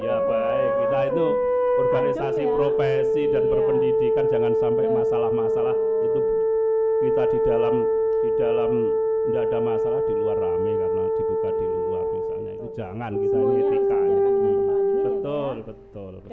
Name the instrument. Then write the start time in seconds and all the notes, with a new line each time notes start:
horn
0.00 C#5
1.09 B4
2.19 A4
13.11 G4